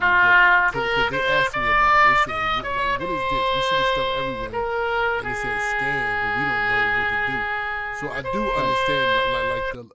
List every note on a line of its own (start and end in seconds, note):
0.00 0.72 F4
0.73 1.11 A#4
1.12 1.49 C5
1.52 2.27 D5
2.27 2.63 D#5
2.63 2.99 C#5
2.99 4.49 C5
4.52 5.23 A#4
5.23 8.23 G#4
8.23 9.73 C5